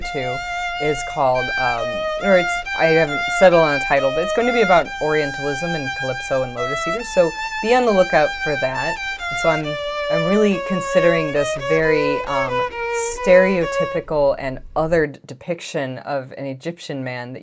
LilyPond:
\new Staff \with { instrumentName = "violin" } { \time 4/4 \tempo 4 = 137 f''2. g''4 | dis''4 f''4 g''4 f''4 | g''4 dis''4 f''4 g''4~ | g''2. e''4 |
a''2 g''2 | a''8 g''8 f''4 d''2 | cis''2 dis''8 cis''8 b'4 | cis''8 b'8 ais'4 b'4 cis''4 | }